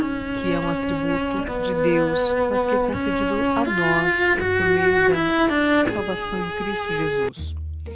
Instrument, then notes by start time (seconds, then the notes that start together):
cello
0.00 C#4
1.47 B3
2.93 C#4
3.65 F4
4.40 F#4
5.14 E4
5.49 D4
5.88 G#4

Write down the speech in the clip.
que é um atributo de Deus, mas que é concedido a nós por meio da salvação em Cristo Jesus.